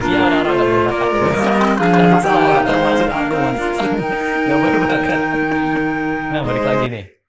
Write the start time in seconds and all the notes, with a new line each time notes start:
0.00 A#3 D4 F4 A#4
0.45 A3 F4 C5
0.88 A#3 A#4 D5
1.11 G#3
1.32 G3 A#3 D#5
1.57 C4
1.77 F3 D4 G#4 F5
2.21 D#3 D#4 G4 G5
2.63 G#3 C5 F5
3.10 A#3 D4 A#4
3.31 C4 D#4
3.57 D4 F4
3.74 A#3
3.80 D4
3.97 D#4 G5
4.90 D#3
6.43 G#3 C5 D#5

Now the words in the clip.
Isinya orang-orang nggak berbakat. terpaksa Sama, kita. termasuk aku mas. Gak berbakat. Nah, balik lagi nih.